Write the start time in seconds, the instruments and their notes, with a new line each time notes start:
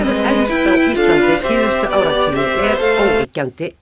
0.00 cello G#3, viola C4, violin B4 D#5
0.49 cello E4, viola E4, violin G5
0.91 cello D4, viola F4, violin A4 F5
1.20 violin B4
1.39 cello C4, viola G4, violin C5 E5
1.86 cello B3, violin D5
1.92 violin D5
2.35 cello C4, violin C5 E5
2.60 cello B3
2.78 cello A3, viola A4, violin F5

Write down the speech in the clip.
hefur elst á Íslandi síðustu áratvíi er óíkjandi